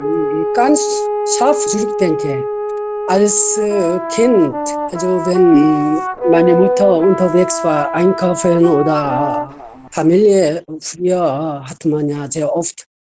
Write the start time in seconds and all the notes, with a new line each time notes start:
0.00 G#4
3.69 E4
4.51 D4
4.94 E4
5.34 F#4
6.17 B3
7.00 E4
8.62 F#4
9.07 D4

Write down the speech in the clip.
ganz scharf zurückdenke, als äh, Kind, also wenn meine Mutter unterwegs war, einkaufen oder Familie, früher hat man ja sehr oft